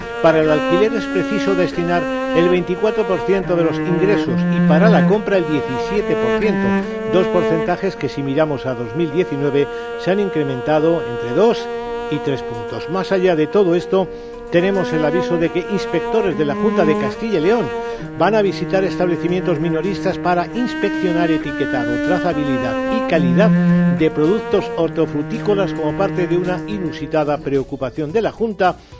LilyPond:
\new Staff \with { instrumentName = "cello" } { \time 4/4 \tempo 4 = 70 ais8 c'8 cis'4 c'4 ais4 | dis4 f4 ais4 a8 g8 | a4 ais2.~ | ais1~ |
ais4 b4 ais4 gis4 | ais4 dis2. | dis'4 d'4 c'4 f4 | ais4 dis2. | }